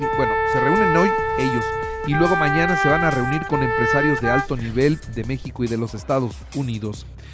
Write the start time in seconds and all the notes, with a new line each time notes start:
0.00 A4
2.10 G4
3.50 A4
4.22 G4